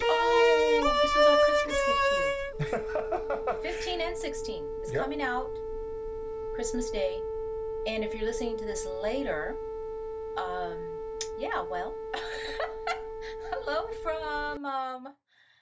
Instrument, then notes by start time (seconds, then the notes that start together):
violin
0.00 A#4
0.81 D5
1.69 C#5
2.52 A4